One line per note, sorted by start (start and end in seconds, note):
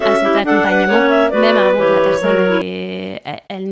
0.00 0.42 C#4
0.00 0.21 F#4
0.00 0.22 A4
0.00 0.43 E5
0.21 0.43 E4
0.21 0.44 G4
0.43 0.88 D4
0.43 0.89 D4
0.43 0.67 A4
0.43 1.09 F#5
0.68 0.87 B4
0.87 1.32 A#3
0.87 1.31 C#4
0.87 1.30 C#5
1.09 1.30 E5
1.30 1.77 B3
1.30 1.75 F#4
1.30 2.18 B4
1.30 1.74 D5
1.76 2.20 E3
1.76 2.20 G4
1.76 2.62 C#5
2.20 2.62 F#3
2.20 2.45 F#4
2.20 2.62 A#4
2.46 2.62 E4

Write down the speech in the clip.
à cet accompagnement, même avant que la personne, elle, elle,